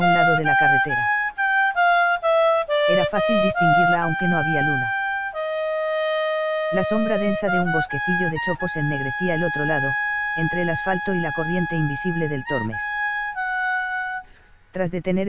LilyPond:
\new Staff \with { instrumentName = "clarinet" } { \time 4/4 \tempo 4 = 135 f''4 g''4 gis''4 g''4 | f''4 e''4 d''4 dis''4 | f''4 g''2. | dis''1~ |
dis''8. f''8 fis''8 gis''4 ais''8 gis''8.~ | gis''1~ | gis''1 | ais''8 gis''4. fis''2 | }